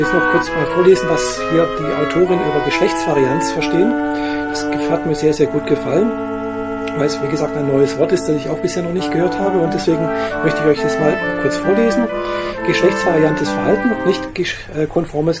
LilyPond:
<<
  \new Staff \with { instrumentName = "flute" } { \time 4/4 \tempo 4 = 134 b'4. cis''8 dis''2 | e''4 fis''4 gis''4 a''4 | fis''1 | e''1~ |
e''1 | fis''2 e''4 d''4 | e''4 d''2. | c''2 b'4 c''4 | }
  \new Staff \with { instrumentName = "oboe" } { \time 4/4 fis'4 gis'8 ais'8 b'4 dis''4 | cis''4 b'2 a'4~ | a'1~ | a'1~ |
a'1~ | a'2~ a'8 g'8 fis'4 | a'2 g'4 b'4 | a'2 g'2 | }
  \new Staff \with { instrumentName = "clarinet" } { \time 4/4 dis'4 e'4 fis'4 gis'4~ | gis'4 fis'4 e'2 | d'1 | cis'1~ |
cis'1 | d'2 cis'4 a4 | c'4 d'4. e'8 f'4 | e'4 d'2 dis'4 | }
  \new Staff \with { instrumentName = "bassoon" } { \time 4/4 b4 e4 b4 c'4 | cis'4 dis'4 e'4 cis'4 | d'2 d2 | a1~ |
a1 | d8 e8 fis8 g8 a4 d4 | a8 g8 f4 g4 gis4 | a8 g8 fis4 g4 c4 | }
>>